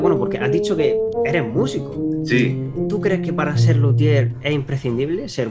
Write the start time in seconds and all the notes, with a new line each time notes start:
0.00 G3
0.38 G#3
0.77 A3
1.13 A#3
1.56 C#3
1.94 D#3
2.30 C3
2.75 F3
3.53 A#2